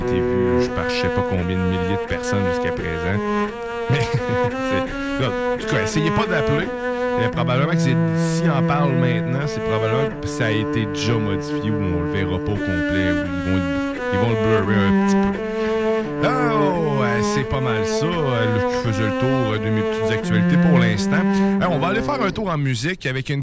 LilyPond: \new Staff \with { instrumentName = "cello" } { \time 4/4 \tempo 4 = 86 b,4 b4 ais4 b4 | ais8 gis8 ais4 b8 c'8 cis'8 b8 | a8 gis8 a8 b4 e4.~ | e4. a4 d4.~ |
d2 d'4 cis'4 | b8 a8 g4 a4 d4 | gis4 a4 b4 c'4 | a4 f4 g4 c4 | }